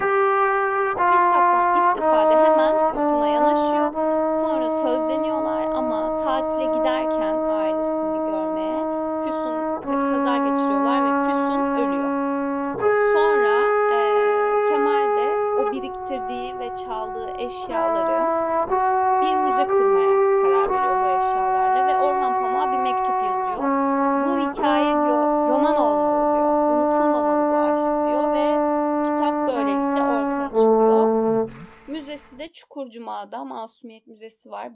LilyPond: \new Staff \with { instrumentName = "trombone" } { \time 4/4 \tempo 4 = 61 g'4 f'4 dis'4 d'4 | dis'1~ | dis'2 cis'2~ | cis'4 gis'2. |
fis'2 e'4 fis'4 | g'4 fis'2. | cis'4 d'2.~ | d'2 cis'4 a4 | }